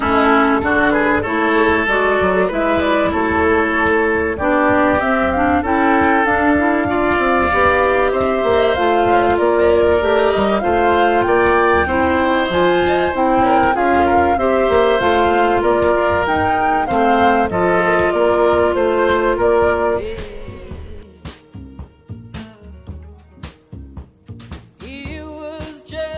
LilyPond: <<
  \new Staff \with { instrumentName = "flute" } { \time 4/4 \tempo 4 = 96 a'4. b'8 cis''4 d''4 | e''8 d''8 cis''2 d''4 | e''8 f''8 g''4 f''2~ | f''4 e''4 f''4 d''4~ |
d''8 dis''8 f''4 g''2 | gis''4 g''4 f''4 e''4 | f''4 d''4 g''4 f''4 | dis''4 d''4 c''4 d''4 | }
  \new Staff \with { instrumentName = "oboe" } { \time 4/4 e'4 fis'8 gis'8 a'2 | b'4 a'2 g'4~ | g'4 a'2 d''4~ | d''4 c''2 ais'4~ |
ais'4 c''4 d''4 c''4~ | c''4. ais'8 gis'8 ais'8 c''4~ | c''4 ais'2 c''4 | a'4 ais'4 c''4 ais'4 | }
  \new Staff \with { instrumentName = "clarinet" } { \time 4/4 cis'4 d'4 e'4 fis'4 | e'2. d'4 | c'8 d'8 e'4 d'8 e'8 f'4 | g'2 f'2 |
g'4 f'2 e'4 | f'4 e'4 f'4 g'4 | f'2 dis'4 c'4 | f'1 | }
  \new Staff \with { instrumentName = "bassoon" } { \time 4/4 a4 d4 a4 gis8 fis8 | gis4 a2 b4 | c'4 cis'4 d'4. c'8 | b4 c'8 ais8 a4 ais4 |
a8 g8 a4 ais4 c'4 | f4 c'4 cis'4 c'8 ais8 | a4 ais8 f'8 dis'4 a4 | f4 ais4 a4 ais4 | }
>>